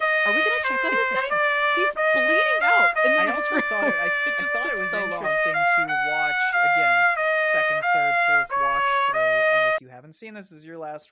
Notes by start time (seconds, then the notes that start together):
0.00 D#5
0.63 C5
1.29 D5
1.96 D#5
2.61 F5
2.95 D#5
3.26 D5
5.23 D#5
5.53 F5
5.88 F#5
6.52 F5
7.16 D#5
7.81 F5
8.50 C#5
9.13 D#5